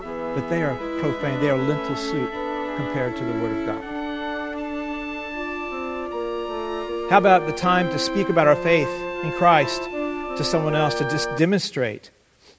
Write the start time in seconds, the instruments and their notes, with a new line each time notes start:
0.00 bassoon E3, viola B3, flute G#4, oboe E5
0.77 bassoon G#3, viola E4, flute B4
1.18 viola D4
1.54 bassoon A3, viola C#4
1.92 flute A4
2.31 bassoon B3, viola D4
2.67 flute G#4
3.04 bassoon C#4, viola E4, flute A4
3.80 viola D4, bassoon D4, oboe F#5
4.57 oboe A5
5.34 viola F4, flute D5
5.70 bassoon C4
6.10 bassoon A#3, oboe A#5
6.47 bassoon A3
6.86 bassoon A#3
7.25 oboe G5
7.59 bassoon C4, viola E4, flute C5
8.39 bassoon F3, viola F4, oboe A5
9.13 bassoon F4
9.52 bassoon E4
9.91 bassoon D4, flute D5
10.27 bassoon C4
10.67 bassoon A#3, oboe G5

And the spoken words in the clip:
but they are profane. They are lentil soup compared to the Word of God. How about the time to speak about our faith in Christ to someone else, to just demonstrate